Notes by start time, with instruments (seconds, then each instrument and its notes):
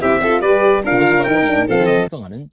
0.00 tuba C4, horn E4, violin G4, trumpet E5
0.22 horn F4, violin A4
0.40 tuba G3, horn G4, violin B4, trumpet D5
0.84 tuba D4, horn F4, violin A#4, trumpet F5
1.24 tuba D#4, horn D#4, trumpet G5
1.46 horn D4
1.66 tuba F3, horn C4, violin A4, trumpet F5
1.86 trumpet D#5